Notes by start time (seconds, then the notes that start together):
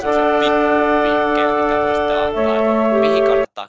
0.00 D4 A4 D5 F#5
2.31 A3 C#5 E5
2.91 G4